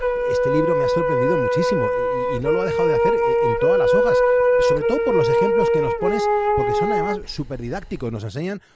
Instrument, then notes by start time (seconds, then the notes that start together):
flute
0.00 B4
2.43 A#4
3.58 B4
4.79 A#4
5.99 G#4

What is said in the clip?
Este libro me ha sorprendido muchísimo y, no lo ha dejado de hacer eh, en todas las hojas, sobre todo por los ejemplos que nos pones, porque son además súper didácticos, nos enseñan